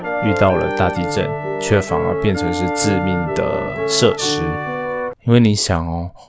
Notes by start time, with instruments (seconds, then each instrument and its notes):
0.00 tuba A#3, trombone D4, horn D5, trumpet F5
0.24 tuba A3, horn C5
0.49 tuba G3, horn A#4, trumpet G5
0.95 tuba D3, horn A4, trumpet F5
1.19 trumpet E5
1.41 tuba G3, horn A#4
1.87 tuba A3, trombone C#4, horn A4
2.32 tuba D4, trombone D4, trumpet F5
2.81 tuba D3
3.25 tuba G3, horn A#4, trumpet E5
3.72 tuba A3, trombone C#4, horn A4
4.17 tuba D3, trombone F#4, trumpet D5
4.65 tuba B3, horn B4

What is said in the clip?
遇到了大地震，却反而变成是致命的设施。因为你想哦，